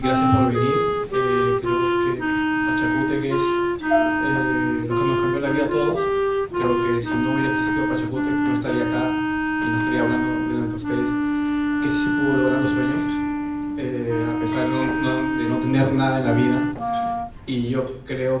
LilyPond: \new Staff \with { instrumentName = "clarinet" } { \time 4/4 \tempo 4 = 111 c'4 gis'4 g'4 f'4 | dis'2 f'4 dis'4~ | dis'4 f'4 dis'8 f'8 g'4 | f'4 dis'2 d'4 |
dis'1 | d'1~ | d'2 dis'2~ | dis'2 d'4 ais4 | }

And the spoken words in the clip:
gracias por venir. Eh, creo que Pachacute, es eh, lo que nos cambió la vida a todos. Creo que si no hubiera existido Pachacute, no estaría acá y no estaría hablando delante de ustedes que sí se pudo lograr los sueños. Eh, a pesar de no, de no, tener nada en la vida. Y yo creo